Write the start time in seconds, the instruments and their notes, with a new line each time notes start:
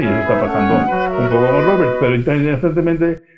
0.00 bassoon C#4, clarinet E4, oboe G#4, flute E5
0.24 bassoon B3, clarinet D#4
0.43 bassoon A3, clarinet C#4, oboe C#5, flute F#5
0.66 bassoon G#3
0.86 bassoon F#3, clarinet F#4, oboe B4
1.08 oboe A#4, flute E5
1.29 bassoon B3, oboe B4, flute D#5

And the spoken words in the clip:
Y eso está pasando mm. un poco con Roberts, pero interesantemente